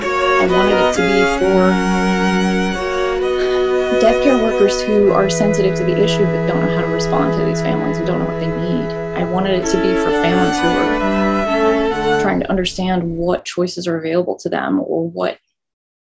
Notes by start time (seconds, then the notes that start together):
0.00 A#3 F#4 C#5
0.48 B3 B4 D#5
0.69 A#4
0.93 C#4 G#4 F5
1.37 F#3 A#4 F#5
2.74 A#3 F#4 C#5
3.18 B3 B4 D#5
5.04 E3 G#4 E5
9.62 C#4 E4 A4
10.08 D4 F#5
10.29 C#4
10.54 B3 B4
10.78 A3
10.99 G3 E5
11.44 A3 C#4 A4
11.89 D3 A3 F#5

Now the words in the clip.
I wanted it to be for death care workers who are sensitive to the issue but don't know how to respond to these families and don't know what they need. I wanted it to be for families who are trying to understand what choices are available to them or what